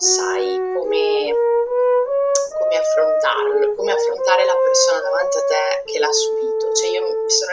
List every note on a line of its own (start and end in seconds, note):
0.02 0.83 F#4
0.83 1.25 G#4
1.25 1.66 A#4
1.66 2.05 B4
2.05 2.47 C#5
2.50 3.33 D#5
3.33 3.75 G#4
3.77 4.17 A#4
4.17 4.99 C5
4.99 5.83 C#5
5.85 7.50 A4